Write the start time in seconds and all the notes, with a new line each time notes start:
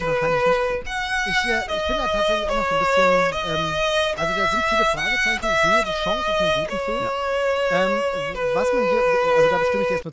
0.00 B4
0.86 F#5
1.68 D#5
2.48 C#5
3.31 D#5
4.17 E5
4.96 F#5
5.42 E5
5.84 D#5
6.69 C#5
8.34 B4